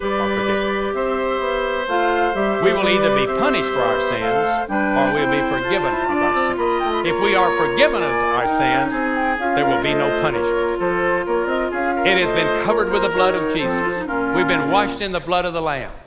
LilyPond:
<<
  \new Staff \with { instrumentName = "flute" } { \time 4/4 \tempo 4 = 128 d''2 e''2 | f''4 e''4 d''4 e''4~ | e''4 f''4 g''2 | a''2 b''8 g''16 b''16 ais''4~ |
ais''4 gis''4 g''4 gis''8 g''8 | f''4 dis''4 cis''4 c''4 | cis''8 dis''8 f''4 dis''4 cis''8 c''8 | cis''4 c''4 ais'2 | }
  \new Staff \with { instrumentName = "oboe" } { \time 4/4 b'2 c''2~ | c''2 b'4 c''4~ | c''2 b'4 c''4~ | c''4 d''4 dis''4 cis''4~ |
cis''4 d''4 ais'4 gis'4~ | gis'8 ais'8 c''4 ais'4 a'4 | ais'4 gis'8 ais'8 c''4 ais'4~ | ais'4 a'4 f'2 | }
  \new Staff \with { instrumentName = "clarinet" } { \time 4/4 g'1 | f'4 g'2.~ | g'4 a'4 d'4 e'4 | f'1~ |
f'2 dis'2 | f'1~ | f'1 | fis'8 dis'8 c'8 f'16 dis'16 cis'2 | }
  \new Staff \with { instrumentName = "bassoon" } { \time 4/4 g2 c'4 b4 | a4 g8 f8 g4 c'4 | b4 a4 g4 c'4 | f'8 e'8 d'8 c'8 ais8 a8 ais4~ |
ais2 dis'8 cis'8 c'4 | cis'4 a4 ais4 f4 | ais8 c'8 cis'4 a4 ais4 | dis4 f4 ais,2 | }
>>